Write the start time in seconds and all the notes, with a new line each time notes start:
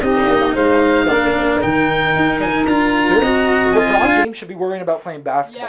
0.00 C4 D#4 G4 D#5
0.28 A#3
0.53 G#3 C5 F5
1.06 A#3 D4 A#4
1.60 D#3 D#4 G5
2.15 D#4
2.40 G#5
2.66 D4 F4 A#5
3.20 C4 F#4 D#5
3.72 F4 G#5
4.02 D4 F5